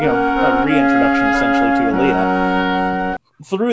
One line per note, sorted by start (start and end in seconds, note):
0.00 0.32 A#3
0.00 3.17 C#4
0.00 0.67 A#4
0.00 0.65 F#5
0.35 0.66 C4
0.66 1.29 C#4
0.66 1.93 G#4
0.66 1.92 F5
1.31 1.91 C#3
1.91 3.17 F#3
1.91 3.17 A#4
1.91 3.17 F#5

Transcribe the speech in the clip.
know a reintroduction essentially to Alia through